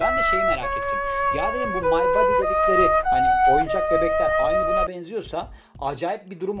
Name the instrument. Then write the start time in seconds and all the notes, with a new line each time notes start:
flute
0.00 E5
0.61 C#5
1.82 B4
2.41 D#5
3.03 F#5
3.66 D#5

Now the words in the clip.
Ben de şeyi merak ettim. Ya dedim bu My Body dedikleri hani oyuncak bebekler aynı buna benziyorsa acayip bir durum